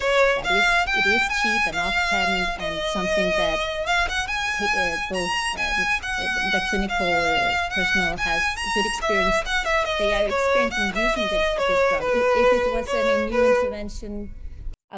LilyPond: \new Staff \with { instrumentName = "violin" } { \time 4/4 \tempo 4 = 140 cis''4 f''4 g''4 gis''4 | f''2 dis''2~ | dis''4 f''8 fis''8 gis''2 | ais''4 gis''4 fis''2 |
f''2 fis''4 gis''4 | ais''4 e''4 fis''8 e''8 dis''4 | cis''4 fis''8 e''8 dis''4 cis''4 | b'2 cis''4 b'4 | }